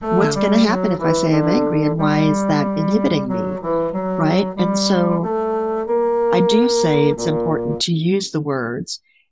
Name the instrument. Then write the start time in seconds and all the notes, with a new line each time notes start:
bassoon
0.01 A3
0.33 G3
0.66 F#3
0.98 E3
1.30 D3
1.98 G3
3.28 F#3
3.61 E3
3.92 F#3
4.55 G3
5.22 A3
5.86 A#3
7.16 A#2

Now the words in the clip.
What's Yeah. going to happen if I say I'm angry? And why is that inhibiting me? Right. And so I do say it's important to use the words.